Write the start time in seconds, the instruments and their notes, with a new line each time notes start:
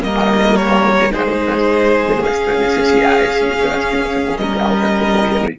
0.00 cello G3, viola A#3, violin A#4 D#5
0.56 violin C#5
1.11 cello G#3, viola D#4, violin G#4 C5
2.22 cello C#4, viola C#4, violin F5
4.37 cello G3, violin A#4 D#5